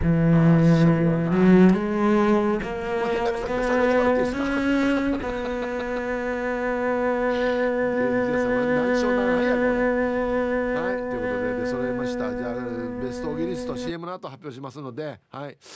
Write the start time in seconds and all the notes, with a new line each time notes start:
0.02 E3
1.31 F#3
1.73 G#3
2.62 A#3
3.47 B3
4.32 C#4
5.22 B3